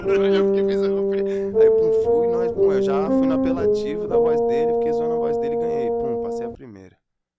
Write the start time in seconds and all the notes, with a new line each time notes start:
0.02 G3
1.52 A3
2.03 A#3
2.55 G3
3.06 C4
3.58 G#3
4.10 A#3